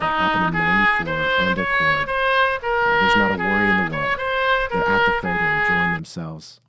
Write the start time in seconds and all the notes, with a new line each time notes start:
0.00 D#4
0.53 G#4
1.06 C5
1.56 C#5
2.07 C5
2.62 A#4
3.37 G#4
3.91 C#5
4.17 C5
4.70 A#4
5.23 G#4